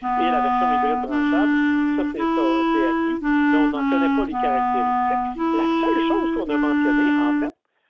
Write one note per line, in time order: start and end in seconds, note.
0.02 1.08 B3
1.08 2.15 D4
2.16 3.20 E4
3.20 3.73 D4
3.73 4.27 C#4
4.31 5.35 B3
5.35 6.42 E4
6.46 7.50 D4